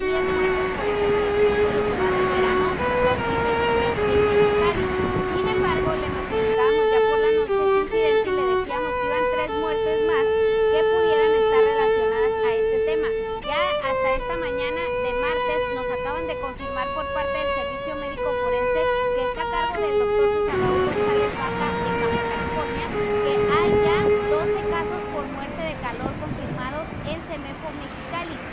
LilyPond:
\new Staff \with { instrumentName = "violin" } { \time 4/4 \tempo 4 = 76 fis'4 gis'4. fis'4 b'8 | ais'4 gis'4 fis'2 | a'4. g'8 a'8 fis'8 b'4 | a'1~ |
a'4 d''8 c''8 b'2~ | b'4 cis''2 b'4~ | b'8 ais'8 gis'4 fis'8 gis'8 ais'4~ | ais'4 gis'2. | }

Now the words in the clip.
10 muertes por este padecimiento de lo que va del verano 2023 en Mexicali. Sin embargo, le notificábamos ya por la noche este incidente y le decíamos que iban tres muertes más que pudieran estar relacionadas a este tema. Ya hasta esta mañana de martes nos acaban de confirmar por parte del Servicio Médico Forense que está a cargo del doctor César Raúl González Baja de Baja California, que hay ya 12 casos por muerte de calor confirmados en Semefo Mexicali.